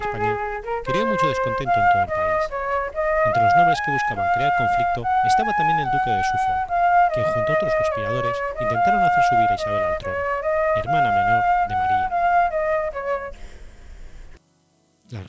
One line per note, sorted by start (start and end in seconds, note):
0.00 0.62 G#4
0.63 0.84 A#4
0.85 1.65 C5
1.65 2.06 F5
2.07 2.48 D#5
2.50 2.91 C#5
2.94 3.32 D#5
3.32 3.73 F5
3.73 4.15 G#5
4.15 4.99 F5
5.02 5.42 F#5
5.42 5.83 G#5
5.83 6.66 F#5
6.68 7.09 F5
7.09 7.91 D#5
7.91 8.53 C#5
8.54 8.74 D#5
8.74 9.57 F5
9.57 9.99 D#5
10.02 10.41 C#5
10.41 10.83 D#5
10.85 11.67 F5
11.67 12.09 F#5
12.09 12.50 F5
12.50 12.92 D#5
12.93 13.34 C#5